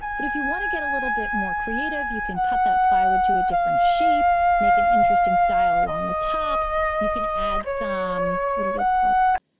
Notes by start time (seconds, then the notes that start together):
0.00 G#5
2.34 F#5
3.51 F5
5.86 D#5
7.64 C#5
8.78 F#5